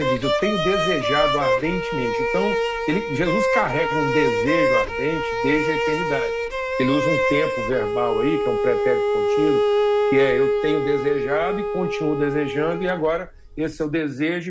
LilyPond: \new Staff \with { instrumentName = "violin" } { \time 4/4 \tempo 4 = 148 c''8 d''8 dis''4. d''4 c''8 | ais'1 | c''4 ais'2 c''4 | ais'1 |
c''2. gis'4~ | gis'1~ | gis'1~ | gis'1 | }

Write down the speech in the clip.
ele diz: Eu tenho desejado ardentemente. Então, ele, Jesus carrega um desejo ardente desde a eternidade. Ele usa um tempo verbal aí, que é um pretérito contínuo, que é eu tenho desejado e continuo desejando, e agora esse é o desejo,